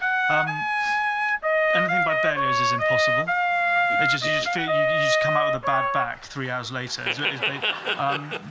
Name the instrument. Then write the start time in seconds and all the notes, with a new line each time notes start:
trumpet
0.00 F#5
0.46 G#5
1.42 D#5
1.88 F5
2.09 D#5
2.35 C#5
2.78 D#5
3.27 F5
4.21 D#5
4.44 F5
4.56 F#5
4.67 D#5
5.62 C#5